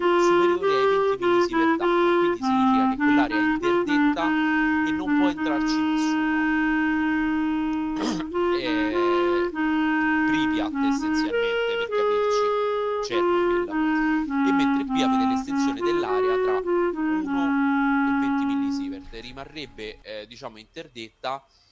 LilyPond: \new Staff \with { instrumentName = "clarinet" } { \time 4/4 \tempo 4 = 101 f'4 g'4 f'8 e'8 f'4 | c'4 d'8 dis'8 f'8 d'8 dis'4~ | dis'8 d'8 dis'2.~ | dis'2 f'8 dis'8 f'4 |
dis'2 cis'8 dis'8 ais'4 | gis'2 f'4 dis'4 | cis'4 c'4 cis'8 f'8 fis'4 | f'8 dis'8 cis'2. | }